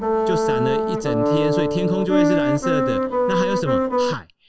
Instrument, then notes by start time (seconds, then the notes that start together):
bassoon
0.00 A3
1.02 D3
2.08 D4
2.61 C4
3.09 B3
3.65 C4
3.89 B3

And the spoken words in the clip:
就闪了一整天，所以天空就会是蓝色的。那还有什么？海。